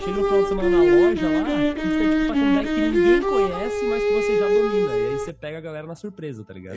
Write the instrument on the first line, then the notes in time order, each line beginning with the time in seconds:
viola
0.00 G4
0.61 F4
1.16 D#4
1.46 D4
1.76 D#4
2.33 C#4
2.64 D#4
2.93 F4
3.21 G4
3.52 G#4